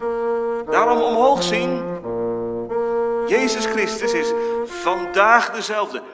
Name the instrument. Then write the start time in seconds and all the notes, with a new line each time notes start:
bassoon
0.00 A#3
0.66 D#3
1.33 F3
2.02 A#2
2.68 A#3
3.31 A3
4.00 A#3
4.68 F4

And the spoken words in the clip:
Daarom omhoog zien. Jezus Christus is vandaag dezelfde.